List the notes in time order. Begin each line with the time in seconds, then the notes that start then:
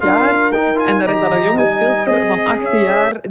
0.00 D4 F4 A#4 F5
0.52 D#4 G5
0.75 F4 G#5
1.03 D#3 G4 D#5 A#5
1.30 F3
1.56 G3 D#4 G#5
2.06 C4 G#4 D#5
2.59 C#4 C#5 E5